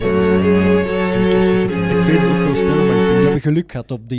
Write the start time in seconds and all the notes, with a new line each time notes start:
0.00 F#2 A3 F#4 C#5
0.42 G#3 G#4
0.84 F#3 A4
1.68 F3 C#4 G#4
2.53 F#3 F#4 A4